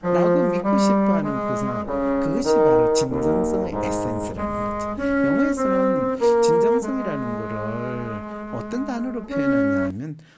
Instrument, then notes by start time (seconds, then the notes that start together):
bassoon
0.02 F3
0.63 G3
1.22 G#3
1.86 C#3
2.43 D#3
3.09 D#2
3.71 G#2
4.37 G#3
4.96 C#4
5.56 C4
6.19 A#3
6.81 G#3
9.28 C#4